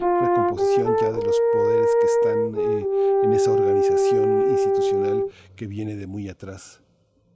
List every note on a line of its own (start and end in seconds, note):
0.00 0.56 F4
0.57 0.84 G4
0.84 1.12 A4
1.14 2.53 A#4
2.53 2.80 G#4
2.80 5.31 G4